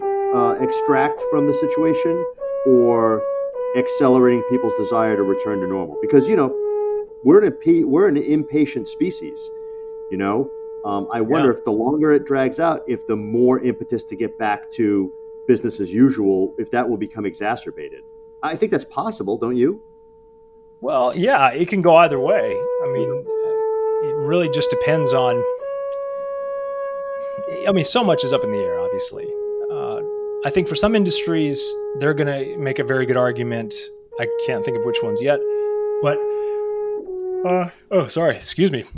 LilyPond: \new Staff \with { instrumentName = "horn" } { \time 4/4 \tempo 4 = 51 g'8 a'8 b'4 cis''4 b'4~ | b'4 a'8 gis'8 a'2~ | a'1~ | a'1~ |
a'2~ a'8. b'4 a'16~ | a'8. b'4 cis''2 b'16~ | b'8. gis'2.~ gis'16~ | gis'4 ais'4 gis'4. fis'8 | }